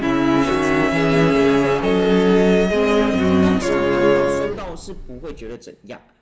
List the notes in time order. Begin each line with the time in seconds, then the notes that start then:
0.00 C#3 C#4 E4 E5
0.46 D#3 F#4
0.92 E3 G#4
1.34 C#3
1.82 F#3 A4 D#5
2.69 G#3 C4 G#4
3.13 F#2 F#4
3.60 C#3 G#3 F4 C#5